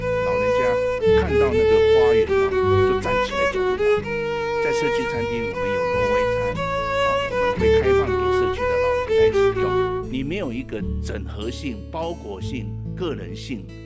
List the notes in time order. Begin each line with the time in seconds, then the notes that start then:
0.00 B4
0.99 A4
1.28 G#4
1.51 A4
2.28 G4
2.51 F#4
3.03 B4
3.29 C#5
3.53 F#4
3.77 G#4
4.03 A#4
5.53 B4
6.55 C#5
7.30 B4
7.59 A4
7.83 G4
8.07 F#4
8.56 B4
9.08 A4
9.33 G4
9.55 F#4